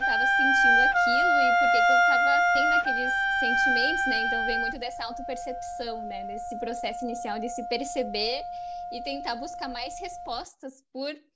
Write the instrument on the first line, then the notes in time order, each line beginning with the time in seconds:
clarinet
0.00 G5
0.93 F5
2.84 G5
4.74 F5